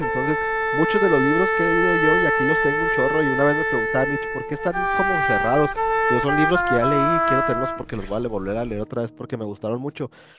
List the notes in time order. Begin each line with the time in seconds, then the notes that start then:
0.00 A4
4.72 G4
5.75 A4
6.27 G4
6.52 F4
6.80 E4